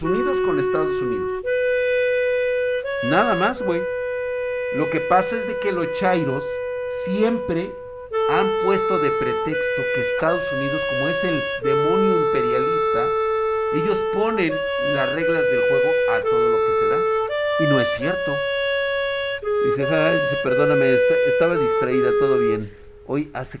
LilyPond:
\new Staff \with { instrumentName = "clarinet" } { \time 4/4 \tempo 4 = 85 fis'2 b'2 | cis''4 b'2.~ | b'2.~ b'8 a'8~ | a'4. b'4 cis''4.~ |
cis''8 a'2.~ a'8~ | a'8 cis''4 b'4. a'4~ | a'8 d''4 cis''2 gis'8 | cis''4 b'4. a'8 gis'4 | }